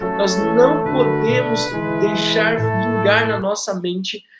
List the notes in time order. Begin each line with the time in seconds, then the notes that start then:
0.00 F#3 A3 C#4 A4
0.39 E3
0.84 D3 F#4 B4
1.27 B2 D4
1.70 E3 G#3 E4
2.54 A2 A3 A4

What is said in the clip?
nós não podemos deixar vingar na nossa mente